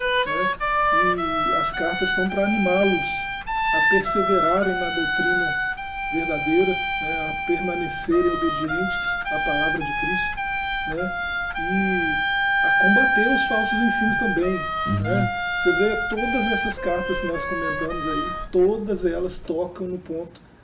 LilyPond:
\new Staff \with { instrumentName = "oboe" } { \time 4/4 \tempo 4 = 104 b'8 cis''8 d''4 e''4 fis''4 | g''2 a''4 e''4 | fis''2 g''2~ | g''2 dis''4 f''4 |
g''4 gis''4 g''4 f''4 | g''1~ | g''4 dis''4 f''2 | g''4 c''4 cis''4 dis''4 | }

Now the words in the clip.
né? E as cartas são para animá-los a perseverarem na doutrina verdadeira, né? a permanecerem obedientes à palavra de Cristo né? e a combater os falsos ensinos também. Uhum. Né? Você vê todas essas cartas que nós comentamos aí, todas elas tocam no ponto